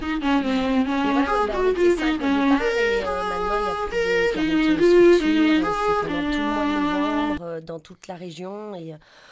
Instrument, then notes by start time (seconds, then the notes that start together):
viola
0.01 D#4
0.21 C#4
0.42 C4
0.85 C#4
1.26 G#4
1.53 F#4
1.75 F4
1.97 D#4
2.19 C#4
2.60 A#4
3.04 G#4
3.91 A#4
4.34 D#4
4.78 F4
5.20 D#4
5.63 G#4
6.08 D4